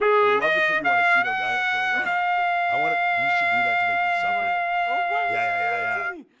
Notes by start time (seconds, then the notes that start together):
0.00 G#4
0.41 D#5
0.84 F5
1.23 F#5
2.05 F5